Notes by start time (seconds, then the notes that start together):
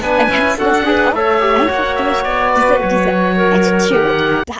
0.00 B3 D4 B4 G#5
0.28 C#4 E4
0.57 D4 F#4 A4 F#5
0.85 G#4 B4
1.12 A3 A4 C#5 E5
1.40 G4
1.67 A#3 F#4 F#5
1.95 E5
2.23 B3 D5
2.53 B4
2.81 F#3 C#5
3.36 A#4
3.90 D#3 G4 F#5